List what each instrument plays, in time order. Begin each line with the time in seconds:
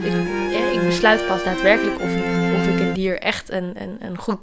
0.00 cello F3, viola F4, violin G#4 G#5
0.26 cello G3, violin A#4
0.49 cello G#3, violin C5
0.74 cello F3
0.99 cello A#3, violin D5 G5
1.49 cello C4, viola E4, violin C5
1.70 violin G4
1.97 cello F3, viola C4, violin A4 F5